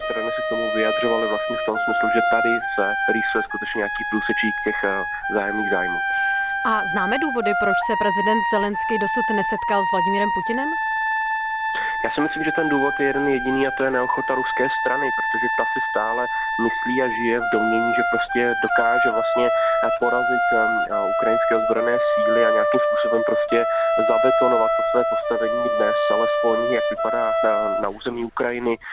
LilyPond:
\new Staff \with { instrumentName = "clarinet" } { \time 4/4 \tempo 4 = 69 dis''2 f''4 g''4 | gis''2 g''2~ | g''8 f''8 ais''4 a''4 ais''4 | a''2 g''2 |
a''1 | f''4 g''8 f''8 e''4 f''4 | e''4 d''2 e''4~ | e''4 d''2 e''4 | }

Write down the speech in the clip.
strany se k tomu vyjadřovaly vlastně v tom smyslu, že tady se rýsuje skutečně nějaký průsečík těch eh, zájemných zájmů. A známe důvody, proč se prezident Zelenský dosud nesetkal s Vladimírem Putinem? Já si myslím, že ten důvod je jeden jediný a to je neochota ruské strany, protože ta si stále myslí a žije v domění, že prostě dokáže vlastně porazit um, ukrajinské ozbrojené síly a nějakým způsobem prostě zabetonovat to své postavení dnes, alespoň jak vypadá na, na území Ukrajiny.